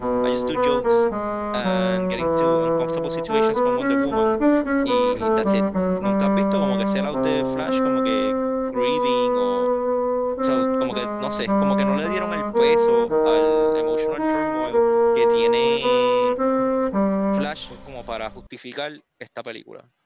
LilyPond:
\new Staff \with { instrumentName = "bassoon" } { \time 4/4 \tempo 4 = 110 b,4 b8 ais8 gis4 fis4 | e2 a8 b8 cis'8 a8 | d'8 cis'8 b8 a8 g8 fis8 g4~ | g4 c4 c'2 |
b2. c'4 | gis4 g4 gis4 ais4 | dis2 dis'4 ais4~ | ais4 b4 c'4 g4 | }